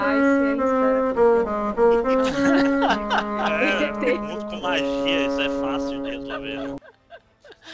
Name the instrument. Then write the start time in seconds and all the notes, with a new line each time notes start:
bassoon
0.00 C#4
0.57 C4
1.15 A#3
1.44 G#3
1.76 A#3
2.03 C4
2.31 C#4
2.89 G#3
4.60 C#3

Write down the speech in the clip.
ice e aí espera. É, É, o mundo com magia, isso é fácil de resolver, né?